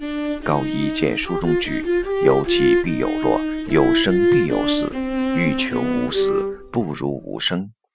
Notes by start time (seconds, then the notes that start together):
0.00 D4
0.42 D#4
1.24 G4
1.44 F4
1.65 D#4
1.84 F4
2.04 G4
2.46 F4
2.85 D#4
3.70 E4
4.08 F4
4.49 D4
4.92 C4
5.70 B3
6.13 G3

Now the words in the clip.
高一见书中句“有起必有落，有生必有死，欲求无死，不如无生”，